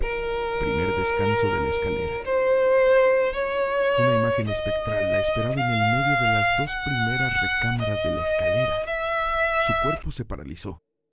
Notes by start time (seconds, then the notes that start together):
0.02 A#4
2.25 C5
3.33 C#5
4.46 D#5
5.56 F5
6.67 F#5
7.79 D#5
8.86 E5